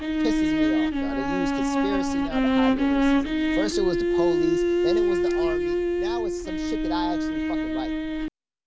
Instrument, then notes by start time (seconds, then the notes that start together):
viola
0.00 D#4
0.92 C#4
2.30 C4
2.77 C#4
3.24 D#4
3.71 F4
6.44 D#4